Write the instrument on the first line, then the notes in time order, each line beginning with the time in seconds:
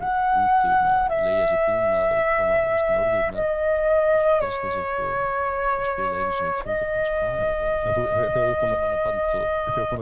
flute
0.00 F#5
1.09 E5
3.34 D#5
4.40 C#5
6.65 D#5